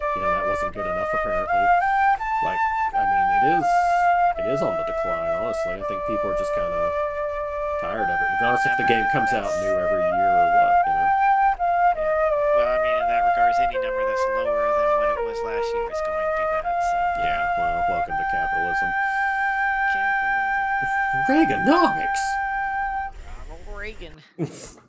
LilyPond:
\new Staff \with { instrumentName = "flute" } { \time 4/4 \tempo 4 = 83 d''4 dis''4 f''8 g''8 a''4 | g''4 f''4 e''2 | d''2. g''4~ | g''4 dis''4 f''4 g''4 |
f''8 dis''8 d''8 dis''8 f''4 c''4 | d''4 ais'4 dis''4 f''4~ | f''4 g''2.~ | g''1 | }